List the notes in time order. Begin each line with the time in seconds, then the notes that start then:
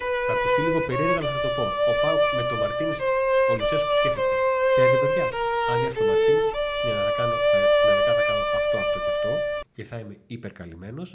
0.00 B4
0.90 C#5
1.21 D5
2.99 C5
3.59 D5
4.16 C5
5.31 A#4
5.95 A4
6.53 D5